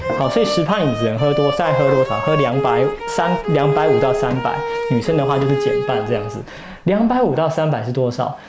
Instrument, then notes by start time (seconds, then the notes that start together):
violin
0.00 C5
0.21 D5
0.68 D#5
1.18 D5
1.62 C5
2.05 C#5
2.51 G#4
2.99 A#4
3.43 G#4
4.34 A#4
5.04 G#4